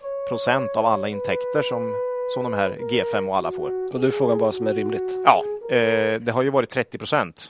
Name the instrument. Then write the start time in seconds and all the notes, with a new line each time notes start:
horn
0.00 C#5
1.11 B4
2.78 A#4
3.38 F#4
3.94 G#4
4.49 F#4
5.32 G#4
5.61 A#4